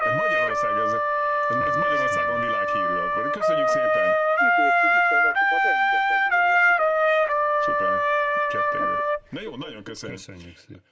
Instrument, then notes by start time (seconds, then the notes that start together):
trumpet
0.00 D#5
0.49 D5
3.40 D#5
4.36 F5
5.34 G5
6.30 F5
6.78 D#5
7.28 D5